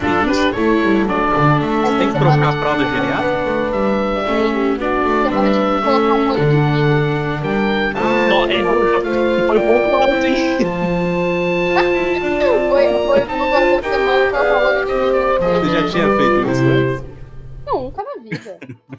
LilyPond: <<
  \new Staff \with { instrumentName = "oboe" } { \time 4/4 \tempo 4 = 113 a'8 b'8 cis''4 d''4 e''4 | fis''2. e''4~ | e''4 d''4 e''2 | fis''2 g''4 a''4 |
d''4 f''4 g''2 | a''1 | ais''4 a''4 g''4 f''4 | dis''8 d''8 dis''4 d''4 c''4 | }
  \new Staff \with { instrumentName = "horn" } { \time 4/4 f'8 g'8 a'2.~ | a'2 b'2 | a'8 g'8 fis'4 b'4 a'4~ | a'2 ais'4 c''4 |
ais'4 c''4 d''4 c''4~ | c''2. d''4~ | d''4 c''4 ais'8 c''8 d''4 | c''4. b'16 a'16 b'4 g'4 | }
  \new Staff \with { instrumentName = "viola" } { \time 4/4 d'4 e'4 d'4. cis'8 | d'1 | cis'4 d'2 cis'4 | d'2. f'4~ |
f'2. e'4 | f'1~ | f'4 dis'8 f'8 g'4 gis'8 g'8~ | g'4 gis'8 d'8 g'8 f'8 e'4 | }
  \new Staff \with { instrumentName = "double bass" } { \time 4/4 d'4 a8 g8 fis8 d8 a4 | d4 d'8 cis'8 b8 a8 g4 | a4 b8 a8 g4 a4 | d2 g4 a4 |
ais4 a4 ais4 c'4 | f2 f'8 e'8 d'8 c'8 | ais4 c'8 d'8 dis'4 b4 | c'4 f4 g4 c4 | }
>>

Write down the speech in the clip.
Tem isso? Caramba. Você Essa tem que trocar a fralda geriátrica? Tem. Essa semana eu tive que colocar um olho de vidro. Ah, Não, que é, foi ponto alto, hein? Foi, foi o ponto alto da semana colocar o olho de vidro no Você cliente. já tinha feito isso antes? Nunca na vida.